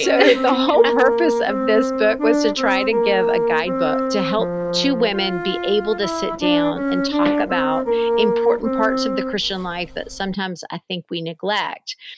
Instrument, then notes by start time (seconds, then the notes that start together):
bassoon
0.00 C#4
0.33 C4
0.73 A#3
1.45 C4
2.18 D4
2.56 C4
2.90 A#3
3.65 C4
4.37 F3
5.11 F4
6.01 E4
6.40 D4
6.74 C#4
7.10 D4
7.48 C4
7.85 A#3
8.62 C4